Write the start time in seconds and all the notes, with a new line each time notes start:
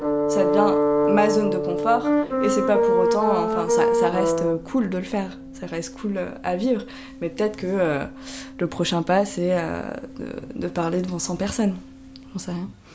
0.00 D3
2.02 D4
2.29 C4
2.72 A#3
3.18 A3
3.66 A#3
4.10 E3
4.55 C4